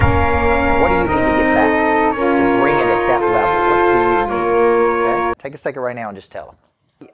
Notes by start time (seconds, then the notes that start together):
0.00 A#3 C#4 A#4 F5
1.07 C4 D#4 D#5
1.60 A4
2.11 C#4 F4 A#4 C#5
2.68 D#4
3.19 F4 A4 C5
4.28 A#3 A#4 C#5